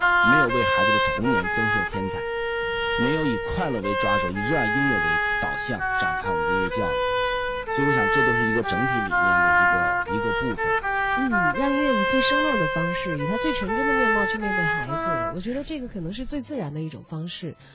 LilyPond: \new Staff \with { instrumentName = "oboe" } { \time 4/4 \tempo 4 = 125 f'4 c''4. ais'8 gis'4 | ais'1 | c''4 gis'2. | fis'4 ais'4 b'2 |
a'2 g'4 f'4~ | f'4 ais'4 a'8 g'4 f'8 | c''2.~ c''8 b'8~ | b'8 a'4. gis'4 e'4 | }